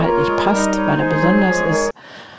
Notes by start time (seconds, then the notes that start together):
0.00 A#3 F4 A#4 C#5
0.26 G#3
0.50 G3 D#4 D#5
0.75 C#5
0.96 G#3 G#4 C5
1.20 F#3
1.46 F3 G#3 C#5
1.69 D#3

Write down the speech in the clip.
halt nicht passt, weil er besonders ist.